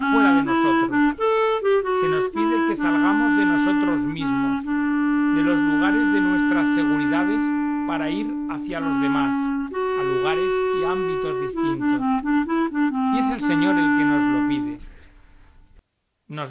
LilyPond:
\new Staff \with { instrumentName = "clarinet" } { \time 4/4 \tempo 4 = 130 cis'4 e'4 d'8 a'4 g'8 | fis'4 e'4 d'2~ | d'4 cis'4 d'2~ | d'1~ |
d'2. cis'4~ | cis'4 fis'2.~ | fis'4 e'8 d'8 c'8 d'8 e'8 d'8 | c'4 d'2. | }